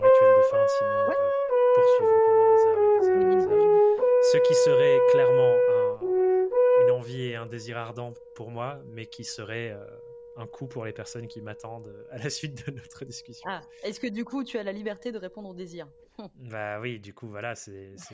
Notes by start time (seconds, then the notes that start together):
0.01 C5
0.50 C#5
1.49 B4
1.99 A4
2.74 G#4
2.99 F#4
3.47 G#4
3.98 B4
6.01 F#4
6.51 B4
7.01 A#4